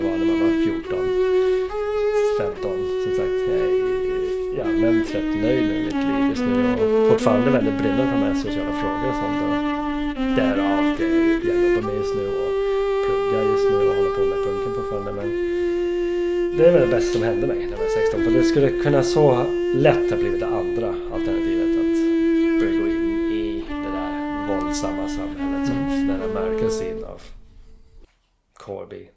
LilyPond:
\new Staff \with { instrumentName = "viola" } { \time 4/4 \tempo 4 = 71 e'4 fis'4 gis'4 fis'4~ | fis'4. e'8 dis'4 cis'8 b8 | a8 b8 cis'4 d'2 | c'8 d'8 e'8 f'8 g'2~ |
g'2 f'2~ | f'4 a'8 e'8 f'2~ | f'4 e'2. | d'2 cis'4 a4 | }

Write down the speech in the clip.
var när man var 14. 15 som sagt. Jag är allmänt rätt nöjd med mitt liv just nu och fortfarande väldigt brinnande för de här sociala frågor och sånt. Och därav det jag jobbar med just nu och pluggar just nu och håller på med punken fortfarande. Men det är väl det bästa som hände mig när jag var 16. För det skulle kunna så lätt ha blivit det andra alternativet. Att börja gå in i det där våldsamma samhället. Som mm. den här mörka sidan av Corby,